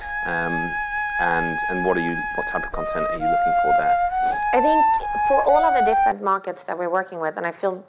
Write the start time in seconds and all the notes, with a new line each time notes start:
0.00 G#5
2.72 D#5
3.18 F5
4.09 F#5
4.31 G#5
4.54 A5
5.00 G#5
5.46 F#5
5.90 G5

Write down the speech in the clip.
um, and and what are you what type of content are you looking for there? I think for all of the different markets that we're working with, and I feel